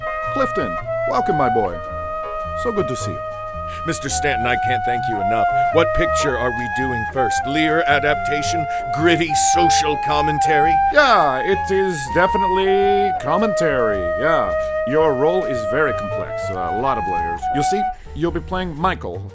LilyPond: \new Staff \with { instrumentName = "flute" } { \time 4/4 \tempo 4 = 107 dis''4. e''8 fis''4 dis''4~ | dis''2.~ dis''16 fis''8.~ | fis''4~ fis''16 f''4 dis''4 gis''8.~ | gis''8. g''8 f''2~ f''8.~ |
f''8 g''4 gis''4 g''4 gis''8~ | gis''4. ais''4 fis''4 dis''8~ | dis''1~ | dis''4 e''8 fis''8 gis''4 fis''4 | }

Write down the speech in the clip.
Clifton, welcome, my boy. So good to see you. Mr. Stanton, I can't thank you enough. What picture are we doing first? Lear adaptation? Gritty social commentary? Yeah, it is definitely commentary. Yeah, your role is very complex, uh, a lot of layers. You see, you'll be playing Michael,